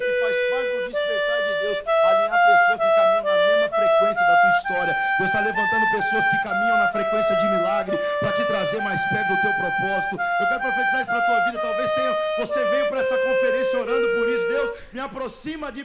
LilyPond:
\new Staff \with { instrumentName = "clarinet" } { \time 4/4 \tempo 4 = 130 b'2 d''2 | e''4 f''4 e''4 d''4 | e''4 f''4 g''2 | a''4 g''4 f''4 e''4~ |
e''4 d''2 g''4~ | g''2 f''4 g''4 | f''4 dis''2 d''4 | c''2 ais'2 | }